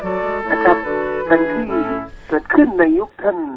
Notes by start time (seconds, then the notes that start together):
0.00 F#3 F#4 A4 D5
0.22 G#3
0.43 A3 E4 C#5
0.82 D3 F#4 B4
1.24 E3 E4 G#4
1.44 D4
1.64 A2 C#4 E4 A4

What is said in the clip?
นะครับทันที่เกิดขึ้นในยุคท่าน